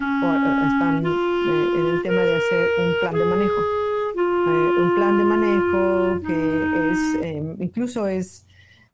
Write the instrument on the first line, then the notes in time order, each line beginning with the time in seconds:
clarinet
0.00 C#4
1.02 F4
2.06 A#4
3.11 G#4
4.14 F4
6.21 D#4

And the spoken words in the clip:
o eh, están eh, en el tema de hacer un plan de manejo. Eh, un plan de manejo que es, em, incluso es,